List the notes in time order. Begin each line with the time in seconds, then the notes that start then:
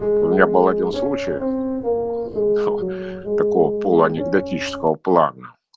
0.00 G#3
0.93 C#4
1.39 C4
1.83 A#3
2.34 G#3
2.79 F#3
3.25 G#3
4.16 C#4